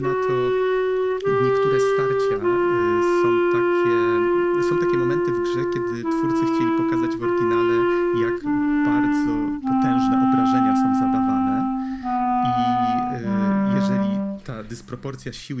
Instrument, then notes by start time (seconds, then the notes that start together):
clarinet
0.00 F#4
1.21 G4
2.41 F4
6.01 E4
7.18 F4
8.41 D4
9.60 C4
11.99 B3
13.19 G3